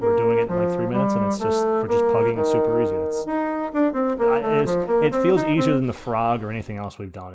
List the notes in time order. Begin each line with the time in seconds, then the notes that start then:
0.00 A#3
0.47 F3
0.92 G3
1.38 A3
1.87 A#3
2.34 D#3
3.25 D#4
3.73 D4
3.93 C4
4.18 A#3
4.41 A3
4.65 F3
4.86 A#3
5.10 C4
5.34 D#4
5.56 C4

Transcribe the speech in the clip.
We're doing it in like three minutes, and it's just we're just pugging. It's super easy. That's I, it's, it feels easier than the frog or anything else we've done.